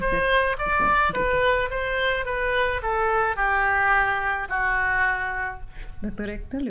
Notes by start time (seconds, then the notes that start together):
0.00 C5
0.58 D5
1.13 B4
1.70 C5
2.25 B4
2.82 A4
3.36 G4
4.48 F#4